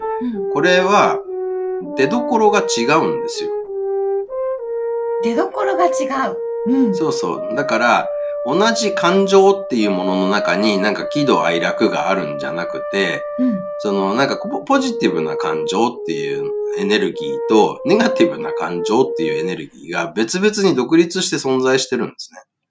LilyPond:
\new Staff \with { instrumentName = "horn" } { \time 4/4 \tempo 4 = 98 a'8 g'4. fis'4 d'4 | ais'4. gis'8 g'4 c''8 ais'8~ | ais'4 c''4 ais'2 | dis''4 d''2. |
dis''2 d''2~ | d''1 | ais'2 gis'2 | ais'4 c''4 ais'8 a'8 ais'4 | }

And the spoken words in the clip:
うん。これは、出所が違うんですよ。出所が違う。うん。そうそう。だから、同じ感情っていうものの中になんか喜怒哀楽があるんじゃなくて、うん。そのなんかポポジティブな感情っていうエネルギーと、ネガティブな感情っていうエネルギーが別々に独立して存在してるんですね。